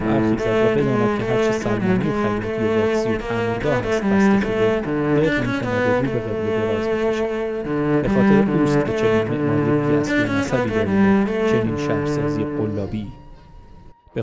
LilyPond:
\new Staff \with { instrumentName = "cello" } { \time 4/4 \tempo 4 = 149 a,4 a4 gis4 a4 | gis8 fis8 gis4 a2 | ais4 b8 a8 g4 a4 | d4 d'8 cis'8 b4 a4~ |
a2. d4 | g4 d4 a4 d4~ | d4 d'8 cis'8 b8 a8 g4 | a4 d2. | }